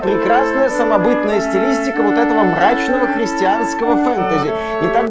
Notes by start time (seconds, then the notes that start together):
0.00 A3 E4 A4 C5
0.67 B3 D4 D5
0.99 G#4
1.29 A3 C#4 A4 E5
1.91 D4 F#5
2.54 C#4 E4
2.86 D4 G5
3.19 E4 A5
3.81 D4 F#5
4.13 F#3 A4 D5
4.45 A3 C#5 E5
4.78 G4